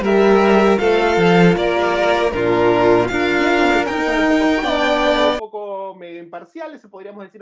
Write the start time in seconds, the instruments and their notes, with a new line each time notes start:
0.00 cello G3, horn G4, violin A#4 E5
0.77 cello A3, horn F4, violin A4 F5
1.17 cello F3
1.56 cello A#3, violin A#4 D5
2.31 cello A#2, horn D4, violin F4 A#4
3.08 cello D4, horn F4, violin A#4 F5
3.86 cello D#4, horn D#4, violin G5
4.61 cello B3, horn D4, violin D5